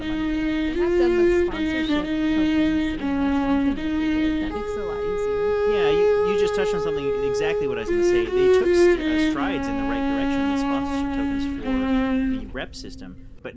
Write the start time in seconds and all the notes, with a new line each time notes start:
0.00 D#4
0.74 F4
1.52 D#4
1.88 D4
2.03 D#4
3.00 C#4
3.76 D#4
4.50 G#4
7.87 F4
8.27 F#4
8.63 F4
8.98 D#4
9.36 C#4
11.64 C4